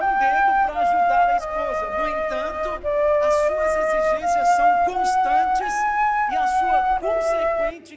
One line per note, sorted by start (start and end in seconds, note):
0.00 0.70 G5
0.74 1.39 F5
1.39 2.79 D#5
2.83 3.48 D5
3.48 4.18 D#5
4.20 4.90 F5
4.91 5.59 F#5
5.59 6.29 G#5
6.29 6.99 F#5
7.01 7.71 E5